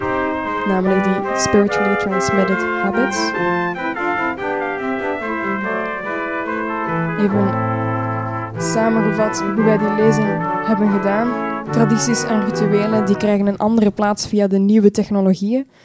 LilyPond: <<
  \new Staff \with { instrumentName = "trumpet" } { \time 4/4 \tempo 4 = 144 c''2 d''4 dis''4 | f''4 e''4 f''4 g''4 | a''4 g''8 f''4 g''8 f''8 e''8~ | e''4. d''2 c''8~ |
c''8 b'4 a'2~ a'8~ | a'8 b'2~ b'8 c''8 d''8~ | d''4 a'4 b'4 cis''4 | a'4 b'8 a'8 g'4 fis'4 | }
  \new Staff \with { instrumentName = "trumpet" } { \time 4/4 g'4 c''4 b'4 c''4 | d''4 c''2 ais'8 c''8~ | c''4 b'8 a'4 g'4.~ | g'8 c''2 b'4. |
a'4 gis'8 e'2~ e'8~ | e'8 g'8 fis'8 g'8 a'8 e'8 g'8 a'8 | fis'8 g'8 a'4 fis'16 e'4.~ e'16 | fis'2~ fis'8 e'4 dis'8 | }
  \new Staff \with { instrumentName = "saxophone" } { \time 4/4 dis'2 g'2 | gis'4 g'4 f'4. e'8 | f'4 e'8 f'8 e'8 d'4 c'8 | d'8 e'4 a4 e'4.~ |
e'4~ e'16 d'16 c'2~ c'8~ | c'8 e'2~ e'8 d'4~ | d'2. cis'4 | d'8 cis'8 b2. | }
  \new Staff \with { instrumentName = "double bass" } { \time 4/4 c'4 gis4 g4 c'4 | b4 c'8 ais8 a4 g8 a8 | f4 c'8 d'8 c'8 b4 c'8 | b8 a8 g8 fis4 gis4 a8~ |
a8 e4 a,2~ a,8~ | a,8 e8 dis8 e8 fis8 g8 e8 fis8 | d8 e8 fis4 gis4 a4 | d4 dis4 e4 b,4 | }
>>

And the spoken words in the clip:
namelijk die spiritually transmitted habits. Even samengevat hoe wij die lezing hebben gedaan. Tradities en rituelen die krijgen een andere plaats via de nieuwe technologieën.